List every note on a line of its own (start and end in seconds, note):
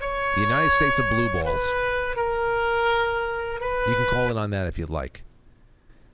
0.00 1.45 C#5
1.45 2.16 B4
2.16 3.60 A#4
3.60 4.32 B4